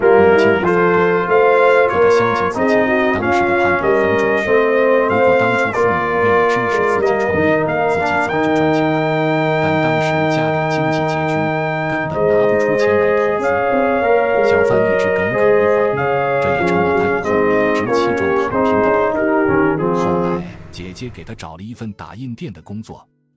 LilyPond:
<<
  \new Staff \with { instrumentName = "trumpet" } { \time 4/4 \tempo 4 = 94 ais'4 c''4 f''4 cis''4 | dis''4 f''4 dis''2 | f''4 d''2 dis''4 | f''4 g''2.~ |
g''2. dis''4~ | dis''4 f''2 dis''4~ | dis''4 f''2 dis''4 | cis''4 c''4 ais'4 gis'4 | }
  \new Staff \with { instrumentName = "horn" } { \time 4/4 f'8 e'8 a'4 c''4 ais'4 | gis'8 fis'8 f'4 ais'4 c''4~ | c''4 ais'2.~ | ais'1~ |
ais'2. c''4~ | c''4 cis''2. | c''4 cis''4 gis'4 dis'4 | f'8 g'8 gis'4 g'4 f'4 | }
  \new Staff \with { instrumentName = "trombone" } { \time 4/4 ais4 f'2. | dis'4 cis'2 c'4~ | c'4 f'2 ais8 dis'8~ | dis'8 d'8 dis'2.~ |
dis'1 | gis'2 ais'2 | gis'2 cis'4 c'4 | cis'4 dis'4. cis'8 c'4 | }
  \new Staff \with { instrumentName = "tuba" } { \time 4/4 g4 f4 a4 ais4 | c'4 cis'4 g4 a4~ | a4 ais4. gis8 g8 dis8 | ais4 dis2.~ |
dis2. gis4~ | gis4 cis'8 c'8 ais8 gis8 fis4 | gis4 cis4 f8 fis8 gis4 | ais4 c'8 cis'8 dis'8 dis8 f4 | }
>>